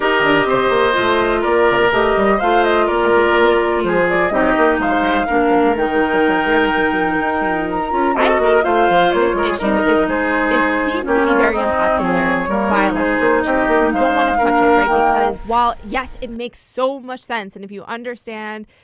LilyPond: <<
  \new Staff \with { instrumentName = "flute" } { \time 4/4 \tempo 4 = 125 dis''2. d''4 | dis''4 f''8 dis''8 d''2 | c''8 d''8 dis''4 f''2 | g''1 |
ais''4 dis''4 f''4 cis''4 | dis''4 c''2 cis''4 | dis''4 cis''2 c''4 | dis''4 f''2 g''4 | }
  \new Staff \with { instrumentName = "oboe" } { \time 4/4 ais'4 c''2 ais'4~ | ais'4 c''4 ais'2 | gis'4 g'4 c''4 ais'4~ | ais'1~ |
ais'4 a'8 ais'8 c''4. ais'16 gis'16 | ais'4 gis'2 g'8 f'8 | dis'4 gis'4 ais'4 gis'4 | g'4 c''4 ais'2 | }
  \new Staff \with { instrumentName = "clarinet" } { \time 4/4 g'2 f'2 | g'4 f'2.~ | f'4 dis'2 d'4 | dis'1~ |
dis'8 f'8 fis'4 f'2 | dis'2. cis'4 | c'2 ais8 dis'4.~ | dis'2 d'4 ais4 | }
  \new Staff \with { instrumentName = "bassoon" } { \time 4/4 dis'8 d'8 c'8 ais8 a4 ais4 | a8 g8 a4 ais2 | f4 c'8 ais8 gis4 ais4 | dis2. dis'4~ |
dis'8 cis'8 c'8 ais8 a8 f8 ais8 gis8 | g8 dis8 gis2 ais4 | c'4 f4 g4 gis8 ais8 | c'8 ais8 gis4 ais4 dis4 | }
>>